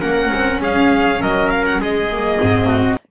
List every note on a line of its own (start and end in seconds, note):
0.00 0.32 A#3
0.00 2.08 C#4
0.00 0.59 A#4
0.00 0.60 F#5
0.34 0.60 C4
0.60 1.19 C#4
0.60 1.20 G#4
0.60 1.21 F5
1.19 1.78 F#3
1.19 1.80 A#4
1.19 1.50 D#5
1.50 1.64 F5
1.65 1.80 F#5
1.78 2.37 G#3
1.78 2.67 G#4
1.78 2.97 D#5
2.11 2.40 A#3
2.40 2.97 G#2
2.40 2.97 C4
2.67 2.97 F#4